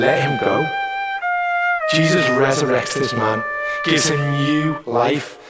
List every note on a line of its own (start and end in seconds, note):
0.00 1.20 G5
1.21 1.80 F5
1.80 2.40 D#5
2.43 4.83 D5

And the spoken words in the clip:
let him go. Jesus resurrects this man, gives him new life,